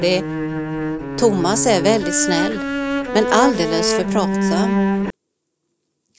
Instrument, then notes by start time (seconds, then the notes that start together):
cello
0.00 D#3
0.99 C#3
2.01 D4
2.54 C#4
3.05 B3
3.54 A3
4.03 G3